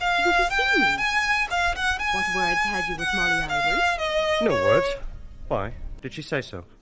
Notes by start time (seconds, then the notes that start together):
0.00 F5
0.50 G5
0.97 G#5
1.50 F5
1.75 F#5
1.98 G#5
2.98 F#5
3.48 F5
3.98 D#5
4.49 C#5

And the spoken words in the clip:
Didn't you see me? What words had you with Molly Ivors? No words. Why? Did she say so?